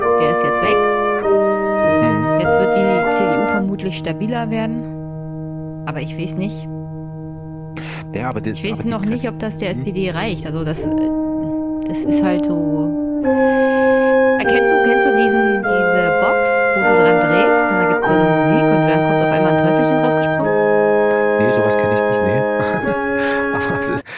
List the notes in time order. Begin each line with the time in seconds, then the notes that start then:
0.00 A#3 F4 A#4 D5
0.64 G#3
1.21 G3 D#4 D#5
1.83 D#3
2.43 A#3 F5
3.04 D4
3.60 D#3 D#4 G5
10.81 D#4
12.04 D4
13.22 C4 C5 G#5
14.41 A#3 G4 G5
15.62 G#3 C5 F5
16.80 A#3 D4 A#4
18.02 D#3 D#4 G5
20.40 G#3 C5 G#5
22.82 C#4 G#4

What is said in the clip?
Der ist jetzt weg. Mhm. Jetzt wird die CDU vermutlich stabiler werden. Aber ich weiß nicht. Ja, aber das, ich weiß noch nicht, ob das der? SPD reicht. Also das, das ist halt so. Erkennst du, kennst du diesen, diese Box, wo du dran drehst und da gibt's so eine Musik und dann kommt auf einmal ein Teufelchen rausgesprungen? Nee, sowas kenne ich nicht, nee. aber, es,